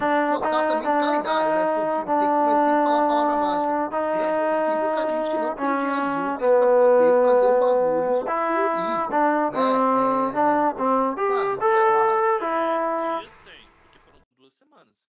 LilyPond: \new Staff \with { instrumentName = "trombone" } { \time 4/4 \tempo 4 = 145 d'4 dis'4 d'4 dis'4~ | dis'4 d'2.~ | d'4. dis'2~ dis'8~ | dis'4. cis'2 b8~ |
b1 | e'2 d'4 c'4~ | c'4 d'4 c'4 g'4 | a'2 e'2 | }